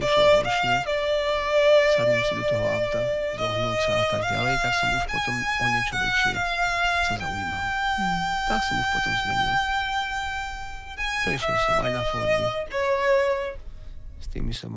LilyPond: \new Staff \with { instrumentName = "violin" } { \time 4/4 \tempo 4 = 142 d''4 f''4 d''2~ | d''1 | dis''2 f''2 | gis''2 fis''4 f''4~ |
f''4 g''2.~ | g''1~ | g''2 gis''4 e''4 | dis''2 cis''2 | }